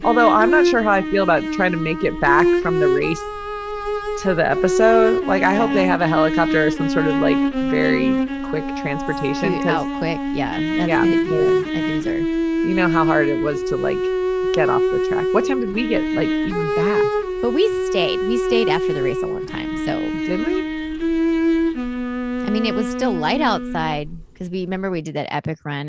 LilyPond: \new Staff \with { instrumentName = "viola" } { \time 4/4 \tempo 4 = 80 dis'8 f'8 dis'2 f'8 fis'8 | gis'2 fis'4 cis'4 | dis'4 cis'4 c'4 cis'4~ | cis'2 dis'8 e'8 fis'8 dis'8 |
e'2 fis'2~ | fis'4 dis'4 gis'4 fis'4~ | fis'2 dis'2 | e'4 b2. | }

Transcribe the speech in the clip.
Although I'm not sure how I feel about trying to make it back from the race to the episode. Like I hope they have a helicopter or some sort of like very quick transportation. Out quick. Yeah. That's Yeah, gonna be a, a doozer. you know how hard it was to like get off the track. What time did we get like even back? But we stayed. We stayed after the race a long time. So Did we? I mean it was still light outside because we remember we did that epic run